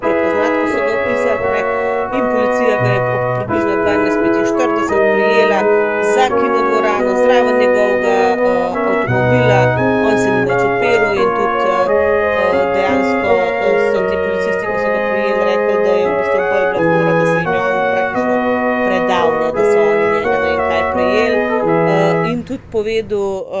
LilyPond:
<<
  \new Staff \with { instrumentName = "trumpet" } { \time 4/4 \tempo 4 = 86 e''2. dis''4~ | dis''4 b'4. cis''8 dis''4 | b'4 cis''4 dis''2~ | dis''8 e''8 fis''4 gis''4 f''4 |
cis''4 dis''4 f''2 | dis''2. e''8 fis''8 | gis''4 fis''4 dis''2 | e''4 fis''8 e''8 dis''4 e''4 | }
  \new Staff \with { instrumentName = "horn" } { \time 4/4 b'4 cis''2 b'4~ | b'4 gis'2 ais'4 | gis'4 fis'2. | b'8 ais'8 b'4 gis'2 |
ais'8 cis''4 c''8 cis''2~ | cis''4 c''2 cis''4 | b'4 cis''4 b'2~ | b'4 cis''4. b'4. | }
  \new Staff \with { instrumentName = "trombone" } { \time 4/4 gis'2 fis'2~ | fis'4 e'2 dis'4~ | dis'4 cis'4 b4. ais8 | b8 cis'8 dis'2 cis'8 dis'8 |
f'4 gis'2 ais'4~ | ais'4 gis'2.~ | gis'4 fis'2. | gis'4 fis'4. gis'16 a'16 gis'4 | }
  \new Staff \with { instrumentName = "tuba" } { \time 4/4 e'8 dis'8 cis'8 b8 ais4 b4 | b,4 e'8 dis'8 e'4 g4 | gis4 ais4 b2~ | b4 b,4 c'4 cis'4 |
ais4 gis4 cis'8 c'8 ais8 gis8 | fis4 gis2 cis'4 | e4 ais4 b4. ais8 | gis4 ais4 b4 e4 | }
>>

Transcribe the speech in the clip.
prepoznati, ko so ga opisali. Ne? In policija ga je ob približno 12:45 prijela za kinodvorano, zraven njegovega uh, avtomobila, on se ni načoperil in tudi. Uh, dejansko uh, so ti policisti, ki so ga prijeli, rekli, da je v bistvu bolj bila fora, da se jim je on praktično predal, ne, da so oni njega ne vem kaj prijeli. Uh, in tudi povedal,